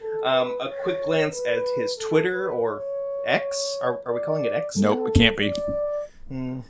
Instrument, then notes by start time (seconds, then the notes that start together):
horn
0.00 A4
0.30 B4
0.66 C#5
1.31 B4
1.97 A4
2.32 B4
2.70 C#5
4.05 D5
4.75 A4
5.40 D5